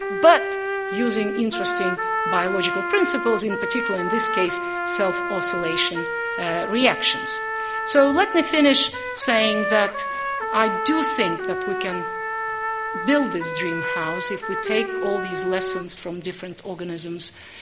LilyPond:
\new Staff \with { instrumentName = "trumpet" } { \time 4/4 \tempo 4 = 121 g'2. f'4 | a'4 f'2 ais'4 | a'4 f'2. | ais'4 a'2.~ |
a'2 b'8 cis''8 d''4 | cis''4 a'2 fis'4 | a'2. b'4~ | b'4 a'8 g'8 fis'2 | }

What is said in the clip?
but using interesting biological principles, in particular, in this case, self oscillation uh, reactions. So let me finish saying that I do think that we can build this dream house if we take all these lessons from different organisms.